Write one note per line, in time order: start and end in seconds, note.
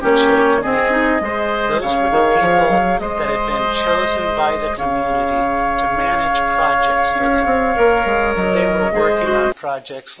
0.00 0.63 A#3
0.00 0.60 C#4
0.00 0.59 G4
0.00 0.62 C#5
0.62 0.90 C4
0.62 1.20 C4
0.62 1.21 G#4
0.62 1.80 D#5
0.90 1.20 D#4
1.20 1.79 G#3
1.20 7.73 G#4
1.20 1.81 C5
1.81 2.10 C#3
1.81 3.00 C#5
1.81 2.99 F5
2.10 2.40 D#3
2.40 2.69 F3
2.69 2.99 F#3
2.99 4.77 G#3
2.99 4.76 C5
2.99 4.77 D#5
4.76 7.14 C#3
4.76 8.92 C#5
4.76 8.34 F5
7.14 7.44 C#4
7.45 7.74 C4
7.75 8.05 A#3
7.75 8.92 A#4
8.05 8.35 G#3
8.34 8.92 F#3
8.34 9.52 D#5
8.92 9.51 G#3
8.92 9.22 G#4
8.92 9.52 C5
9.23 9.52 F#4